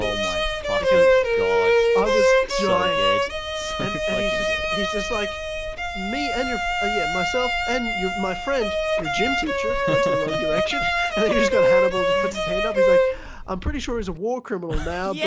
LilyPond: \new Staff \with { instrumentName = "violin" } { \time 4/4 \tempo 4 = 146 dis''4. d''8 c''4 ais'4~ | ais'4 c''4 cis''2 | dis''1~ | dis''2 f''2~ |
f''1~ | f''4 dis''4 f''4 cis''4~ | cis''4 dis''4 f''4 dis''8 cis''8 | c''4 cis''4 dis''4 c''4 | }